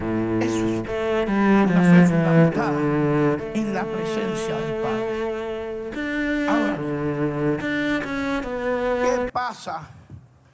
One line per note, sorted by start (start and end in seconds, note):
0.00 0.85 A2
0.87 1.27 A3
1.27 1.68 G3
1.68 2.09 F3
2.09 2.51 E3
2.55 3.38 D3
3.38 5.92 A3
5.94 6.75 D4
6.75 7.60 D3
7.60 8.02 D4
8.04 8.43 C#4
8.43 9.27 B3